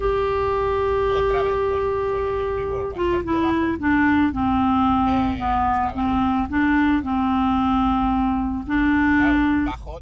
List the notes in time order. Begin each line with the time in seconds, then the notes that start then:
0.00 G4
2.96 F4
3.23 E4
3.79 D4
4.32 C4
5.37 B3
5.94 C4
6.49 D4
7.02 C4
8.66 D4